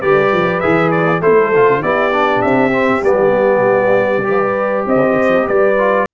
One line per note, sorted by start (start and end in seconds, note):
0.00 0.32 G3
0.00 0.62 G4
0.00 1.21 B4
0.00 0.60 D5
0.32 0.62 F3
0.60 1.20 E3
0.60 1.21 G#4
0.60 0.90 E5
0.91 1.21 D5
1.20 1.80 A3
1.20 1.52 E4
1.20 1.82 A4
1.20 1.82 C5
1.55 1.83 F4
1.82 2.43 B3
1.82 2.11 E4
1.82 4.25 G4
1.82 2.41 D5
2.11 2.71 D4
2.41 3.01 C4
2.41 3.02 E5
2.71 3.01 C4
3.01 4.83 G3
3.01 4.23 B3
3.01 4.85 D5
4.23 5.74 G4
4.23 4.87 B4
4.86 5.47 C4
4.86 5.46 C5
4.86 5.47 D#5
5.46 6.06 G3
5.46 6.06 B4
5.46 6.06 D5
5.78 6.06 F4